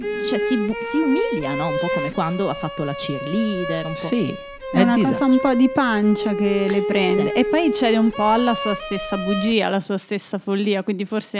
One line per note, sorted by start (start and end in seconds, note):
0.01 0.69 G#4
0.69 1.40 A#4
1.40 2.10 C5
2.12 4.59 C#5
4.59 6.00 C5
6.00 8.12 G#4
8.12 8.79 C#5
8.79 9.49 D#5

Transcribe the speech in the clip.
cioè si, bu- si umilia no? un po' come quando ha fatto la cheerleader un po'. Sì, È una disagio. cosa un po' di pancia che le prende Sì. e poi cede un po' alla sua stessa bugia, alla sua stessa follia, quindi forse